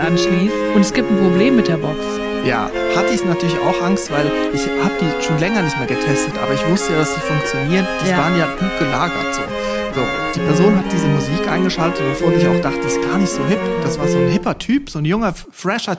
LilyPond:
<<
  \new Staff \with { instrumentName = "violin" } { \time 4/4 \tempo 4 = 133 cis''4 c''4 cis''2 | dis''2 f''4 cis''4~ | cis''4 dis''4 f''2 | g''4 gis''4 dis''4 f''4 |
g''4 gis''4 f''4 fis''4 | f''4 dis''4 f''4 cis''4 | dis''2 cis''4 c''4 | ais'4 cis''2 c''4 | }
  \new Staff \with { instrumentName = "violin" } { \time 4/4 gis'1~ | gis'2 c''4 ais'4~ | ais'4 gis'2. | ais'4 gis'4 c''4 cis''4~ |
cis''4 dis''4 cis''4 dis''4 | cis''4 c''4 cis''4 gis'4 | ais'4 gis'8 fis'8 f'8 g'8 a'4 | f'2 ais'4 a'4 | }
  \new Staff \with { instrumentName = "viola" } { \time 4/4 f'4 dis'4 f'2 | c'2 f'2~ | f'4 dis'4 cis'2~ | cis'4 dis'4 gis'2 |
ais'4 gis'2.~ | gis'2. cis'4~ | cis'4 c'4 cis'8 dis'8 f'4 | cis'4. c'8 ais4 f'4 | }
  \new Staff \with { instrumentName = "cello" } { \time 4/4 f8 g8 gis4 cis2 | gis2 a4 ais4~ | ais4 c'4 cis'4 b4 | ais4 c'4 gis4 cis'4 |
c'8 ais8 c'4 cis'4 c'4 | cis'4 gis4 cis8 dis8 f4 | g4 gis4 ais4 f4 | ais4. gis8 fis8 e8 f4 | }
>>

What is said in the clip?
anschließt und es gibt ein Problem mit der Box? Ja, hatte ich natürlich auch Angst, weil ich habe die schon länger nicht mehr getestet, aber ich wusste ja, dass die funktionieren. Die Ja. waren ja gut gelagert so. So, die Person hat diese Musik eingeschaltet, wovon ich auch dachte, die ist gar nicht so hip. Das war so ein hipper Typ, so ein junger, fresher